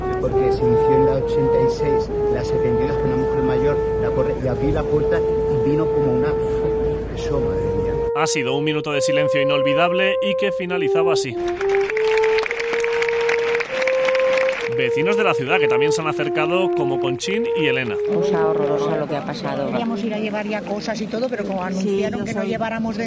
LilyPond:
\new Staff \with { instrumentName = "horn" } { \time 4/4 \tempo 4 = 101 fis'8 g'8 a'4 ais'4 a'8 gis'8 | a'2.~ a'8 gis'8 | a'1 | ais'2. c''4~ |
c''2 g'4 f'8 g'8 | a'4 ais'2 c''4~ | c''8 ais'4. a'4 f'4~ | f'4 ais'4 gis'2 | }